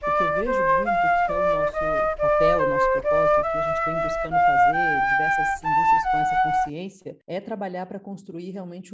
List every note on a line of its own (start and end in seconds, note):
0.02 0.45 D5
0.45 0.85 C5
0.85 1.28 F5
1.28 1.71 D5
1.72 2.16 D#5
2.18 2.58 D5
2.58 3.01 C5
3.03 3.42 D5
3.42 4.29 E5
4.30 4.72 F5
4.72 5.58 G5
5.63 6.02 A5
6.02 6.67 F#5